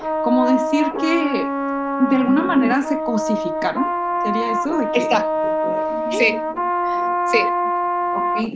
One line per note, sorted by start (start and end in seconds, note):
0.00 0.94 D#4
0.96 2.82 C#4
2.82 3.75 D#4
3.75 4.68 F4
4.70 6.55 D#4
6.55 8.43 F4